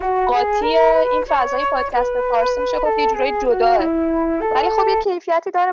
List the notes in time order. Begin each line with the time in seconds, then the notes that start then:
0.00 F#4
0.33 G#4
0.61 A#4
0.92 B4
1.28 C#5
1.93 B4
2.84 A4
3.13 G#4
3.49 F#4
3.79 E4
4.40 A4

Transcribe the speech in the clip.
قاطی این فضای پادکست فارسی میشه گفت یه جورایی جداه. ولی خب یه کیفیتی داره.